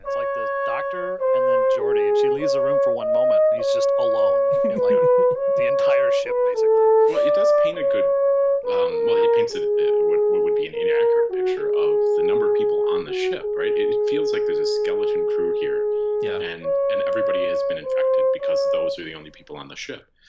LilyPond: \new Staff \with { instrumentName = "horn" } { \time 4/4 \tempo 4 = 101 cis''2 c''4 gis'4 | cis''4 dis''4 cis''2 | b'4 cis''4. b'8 a'4 | d''4 cis''4. b'8 ais'4 |
gis'2 ais'4 fis'8 gis'8~ | gis'2 fis'8 gis'4.~ | gis'1 | cis''2 c''4 cis''4 | }